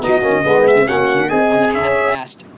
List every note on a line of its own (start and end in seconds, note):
0.00 0.22 B3
0.00 0.21 D#4
0.00 0.44 F#4
0.00 0.67 D#5
0.21 0.43 A#3
0.21 0.43 C#4
0.43 0.87 G#3
0.43 0.86 B3
0.43 0.85 G#4
0.67 0.87 E5
0.85 1.31 A#3
0.85 1.29 C#4
0.85 1.28 F#4
0.85 1.29 F#5
1.29 1.73 C4
1.29 2.15 G#4
1.29 1.73 D#5
1.29 1.72 G#5
1.73 2.15 C#4
1.73 2.15 C#5
1.73 2.15 E5